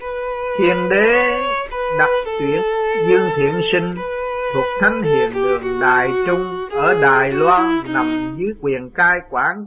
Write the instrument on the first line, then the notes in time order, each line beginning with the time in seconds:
violin
0.00 B4
1.11 C#5
1.71 B4
2.25 A4
3.95 B4
5.02 A4
5.33 G4
5.62 F#4
6.70 G#4
7.31 F#4
7.56 E4
7.85 D#4